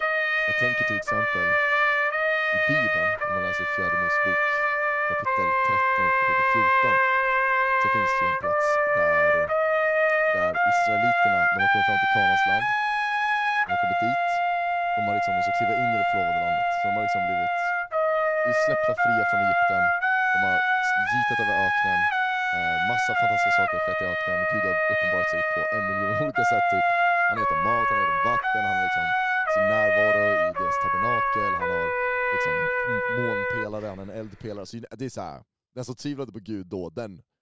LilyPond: \new Staff \with { instrumentName = "trumpet" } { \time 4/4 \tempo 4 = 57 dis''4 d''4 dis''4 d''4~ | d''4 c''2. | d''4 dis''4 f''4 g''4 | gis''4 f''2.~ |
f''4 dis''4 f''4 fis''4 | gis''4 fis''4 f''8 dis''4.~ | dis''4 f''4 cis''4 fis''4 | dis''4 cis''4 b'2 | }